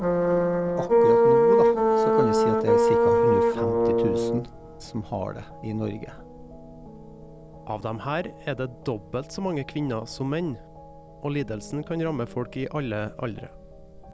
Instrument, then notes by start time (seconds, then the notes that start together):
bassoon
0.00 F3
0.88 A#3
1.74 A3
2.65 A#3
3.54 A#2
4.40 D#3